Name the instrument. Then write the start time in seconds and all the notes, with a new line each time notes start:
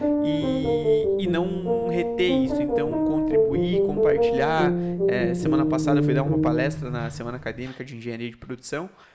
tuba
0.00 D4
0.42 C4
0.64 A#3
0.83 A3
1.03 G3
1.24 F3
1.65 A#3
2.27 C4
2.49 D4
2.69 A#3
2.91 D#4
3.30 A3
3.53 F3
3.72 G3
3.95 A3
4.15 A#3
4.58 F3
4.98 G3
5.18 F3
5.42 D#3
5.83 D3
6.25 D#3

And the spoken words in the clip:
e, e não reter isso. Então, contribuir, compartilhar. É, semana passada eu fui dar uma palestra na Semana Acadêmica de Engenharia de Produção.